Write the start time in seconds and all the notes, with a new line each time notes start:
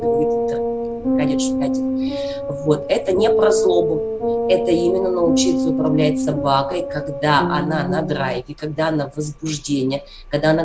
0.00 A#3
1.03 C4
2.07 C#4
3.15 A3
4.20 A#3
5.25 C4
6.33 C#4
7.38 F3
7.87 F#3